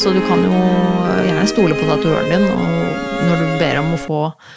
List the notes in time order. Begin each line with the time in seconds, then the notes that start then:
0.00 G#3 C4 D#4 G#4
0.51 G3 A#3 D#5
1.02 D#3 G4
1.54 G#3 C4 G#4
2.06 G#4 C5
2.56 C#4 C#5 F5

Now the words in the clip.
Så du kan jo gjerne stole på tatovøren din og når du ber om å få